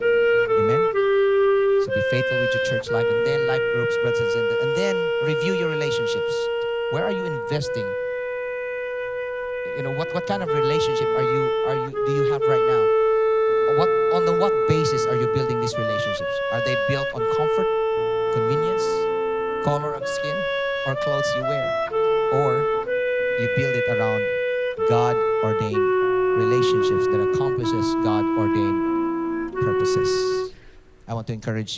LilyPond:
\new Staff \with { instrumentName = "clarinet" } { \time 4/4 \tempo 4 = 63 ais'8 a'8 g'4 c''4 ais'4~ | ais'1 | b'2. a'4~ | a'8 gis'8 a'2.~ |
a'8 d''8 cis''4 a'2~ | a'4 cis''4 d''8 e''8 a'4 | b'2 a'4 fis'4~ | fis'4 e'2 fis'4 | }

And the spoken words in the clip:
Amen. So be faithful with your church life and then life groups, brothers and sisters, and then review your relationships. Where are you investing? You know, what, what kind of relationship are you, are you, do you have right now? What, on the what basis are you building these relationships? Are they built on comfort, convenience, color of skin, or clothes you wear? Or you build it around God ordained relationships that accomplishes God ordained purposes. I want to encourage